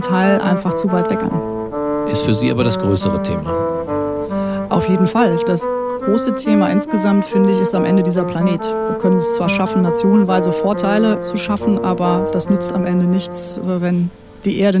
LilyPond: \new Staff \with { instrumentName = "bassoon" } { \time 4/4 \tempo 4 = 140 b8 a8 g8 e8 a4 a,4 | d2 fis4 g4 | e4 d4 g4 a4 | ais4 b4 c'4 d'4 |
dis'4 ais4 dis4 f8 g8 | a4 ais4 g8 a8 ais4 | dis4 f2 ais,4 | dis4 f2. | }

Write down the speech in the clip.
Teil einfach zu weit weg an. Ist für Sie aber das größere Thema? Auf jeden Fall. Das große Thema insgesamt, finde ich, ist am Ende dieser Planet. Wir können es zwar schaffen, nationenweise Vorteile zu schaffen, aber das nützt am Ende nichts, wenn die Erde